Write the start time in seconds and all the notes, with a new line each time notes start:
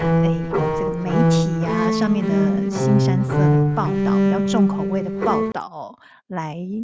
0.00 E3
0.57 D#3
1.10 E3
1.67 A3
2.21 G3
2.75 C3
3.31 D3
3.84 G3
5.24 A3